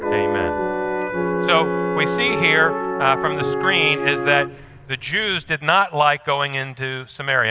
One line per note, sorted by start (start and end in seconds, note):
0.00 0.57 G#3
0.00 1.11 D4
0.00 0.54 F4
0.00 2.26 B4
0.54 1.12 F#3
0.54 1.10 F#4
1.11 2.25 F3
1.11 4.51 C#4
1.11 2.80 G#4
2.26 3.39 F#3
2.26 3.37 A4
2.80 3.93 F#4
3.37 4.53 C#3
3.37 4.51 G#4
3.96 4.53 F4